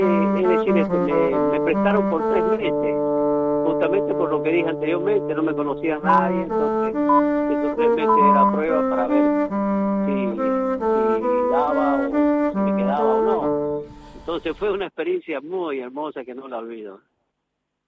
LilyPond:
\new Staff \with { instrumentName = "bassoon" } { \time 4/4 \tempo 4 = 139 g4 a8 g8 f8 e8 d4 | g4 a4 d2~ | d1~ | d2 fis4 a4 |
d'2 ais8 a8 g4 | c'4 d'4 g2 | c'4 a4 b4 cis'4 | d'4 g4 a4 d4 | }